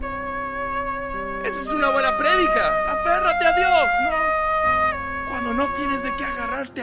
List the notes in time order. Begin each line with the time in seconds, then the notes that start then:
0.01 C#5
1.65 D#5
3.29 F5
4.11 D#5
4.92 C#5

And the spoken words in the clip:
Esa es una buena prédica. Aférrate a Dios, ¿no? Cuando no tienes de qué agarrarte,